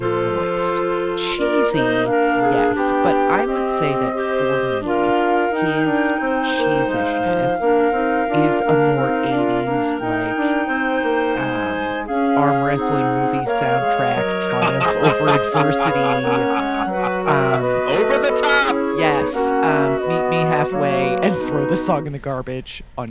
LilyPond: <<
  \new Staff \with { instrumentName = "flute" } { \time 4/4 \tempo 4 = 87 c''2 d''8 dis''8 f''4 | g''4 dis''2 f''4 | g''2 f''2~ | f''2~ f''8 g''4.~ |
g''8 gis''4 f''4 fis''4 f''8~ | f''8 dis''2 f''4 fis''8~ | fis''4 e''8 dis''4. cis''4 | fis''8 e''8 dis''4 cis''8 b'4. | }
  \new Staff \with { instrumentName = "clarinet" } { \time 4/4 a'2 ais'8 c''8 ais'8 gis'8 | g'2 c''4 ais'4~ | ais'4 c''2 ais'4~ | ais'2.~ ais'8 c''8~ |
c''4. gis'2 cis''8~ | cis''4. c''4 cis''4.~ | cis''8 b'8 ais'8 b'4 a'8 gis'4 | fis'1 | }
  \new Staff \with { instrumentName = "clarinet" } { \time 4/4 f'2~ f'8 dis'8 d'4~ | d'4 c'4 g'4 f'4 | dis'2. d'8 dis'8 | f'8 d'8 dis'8 f'8 d'8 dis'4.~ |
dis'4. cis'4 dis'4 ais'8 | gis'8 ais'4 gis'2 cis'8~ | cis'8 fis'2~ fis'8 e'8 dis'8 | cis'4 b4 ais4 dis'4 | }
  \new Staff \with { instrumentName = "bassoon" } { \time 4/4 f2 ais2 | b4 c'2 d'4 | dis'8 d'8 c'8 ais8 gis8 f8 ais8 c'8 | d'8 ais8 c'8 d'8 ais8 dis'8 d'8 c'8 |
ais8 gis4 cis'4 c'4 ais8 | gis8 fis4 gis4 cis'8 b8 ais8 | gis8 fis4 b8 a8 b8 cis'8 b8 | ais4 b4 fis4 b,4 | }
>>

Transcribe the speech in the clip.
moist. Cheesy, yes, but I would say that for me, his cheesishness is a more 80s like um arm wrestling movie soundtrack triumph over adversity um Over the top. Yes. Um, meet me halfway and throw the song in the garbage on